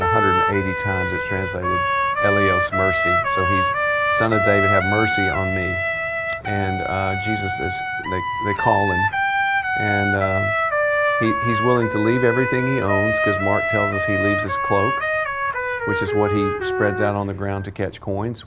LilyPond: \new Staff \with { instrumentName = "trumpet" } { \time 4/4 \tempo 4 = 112 a'4 b'2 cis''4 | d''4 e''4 cis''4 d''4 | e''4 fis''4 e''2 | fis''2. b''4 |
a''4 g''4 fis''4 e''4 | d''4 cis''4 b'2 | dis''4 e''4 dis''4 cis''4 | dis''8 cis''8 b'8 ais'8 gis'4 fis'4 | }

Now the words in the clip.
180 times it's translated Eleos, mercy. So he's, Son of David, have mercy on me. And uh, Jesus is, they, they call him. And uh, he, he's willing to leave everything he owns because Mark tells us he leaves his cloak, which is what he spreads out on the ground to catch coins